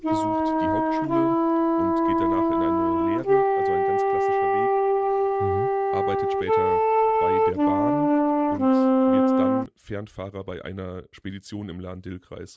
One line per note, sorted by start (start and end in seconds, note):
0.00 1.06 D#4
1.06 3.20 E4
3.23 6.45 G4
6.45 7.52 A4
7.52 8.57 D4
8.57 9.64 C4